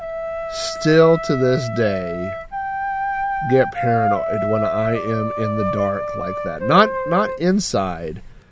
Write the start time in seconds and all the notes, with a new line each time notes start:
0.00 E5
2.50 G5
3.74 F5
4.15 E5
4.94 D5
6.59 C5